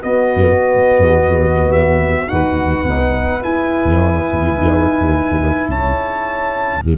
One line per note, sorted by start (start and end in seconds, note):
0.00 2.26 B3
0.00 2.27 B3
0.00 2.29 F#4
0.00 1.71 D#5
1.71 2.28 E5
2.27 2.83 D#4
2.27 2.85 F#4
2.27 5.68 B4
2.27 3.41 F#5
2.83 3.40 B3
2.83 3.41 D#4
3.41 6.81 E4
3.41 4.54 E4
3.41 5.69 G#5
4.54 5.67 D#4
5.67 6.81 C#4
5.67 6.81 C#5
5.67 6.81 A5